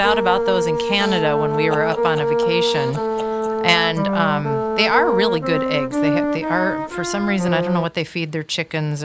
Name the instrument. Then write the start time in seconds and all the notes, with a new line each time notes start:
bassoon
0.02 A#3
0.97 A3
1.94 A#3
2.95 A3
3.95 G3
4.43 A3
4.90 A#3
5.41 C4
5.90 D4
6.40 D#4
6.89 F4
7.37 F3